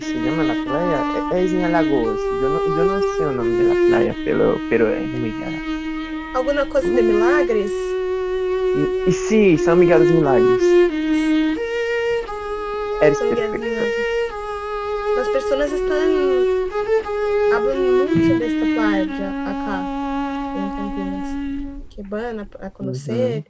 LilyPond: \new Staff \with { instrumentName = "viola" } { \time 4/4 \tempo 4 = 88 dis'4 d'4 dis'4 g'4~ | g'4 f'4 dis'2~ | dis'2 f'4 fis'4~ | fis'2 f'4 fis'8 f'8 |
dis'4 ais'4 gis'2 | ais'4 gis'2 fis'4~ | fis'8 gis'16 a'16 gis'4 fis'8 e'8 dis'4 | cis'1 | }